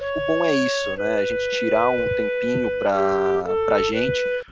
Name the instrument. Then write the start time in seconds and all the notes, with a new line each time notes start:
clarinet
0.00 C#5
0.97 B4
2.94 G4
3.44 A4
3.93 B4